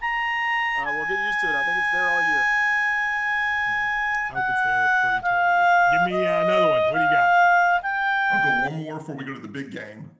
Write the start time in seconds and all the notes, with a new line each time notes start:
0.00 A#5
0.84 G#5
4.34 F#5
5.22 F5
6.09 D#5
6.93 F5
7.82 G5